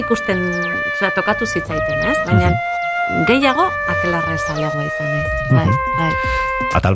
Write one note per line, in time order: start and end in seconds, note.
0.00 1.68 D5
1.69 2.26 D#5
2.27 3.40 F5
3.40 4.53 D5
4.54 5.66 D#5
5.66 6.79 C5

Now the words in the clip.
ikusten, osea, tokatu zitzaiten, ez? Baina, gehiago, akelarra zaleagoa izan naiz. Bai, bai. Atal